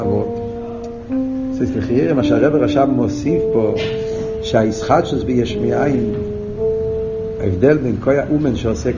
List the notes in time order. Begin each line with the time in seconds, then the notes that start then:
0.00 A#3
1.09 C4
2.18 D4
3.25 A3
5.47 G#3
6.56 A3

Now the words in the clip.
אבות? סליחה, מה שהרבר עכשיו מוסיף פה, שהישחטשוס ביש מאין, ההבדל בין כל האומן שעושה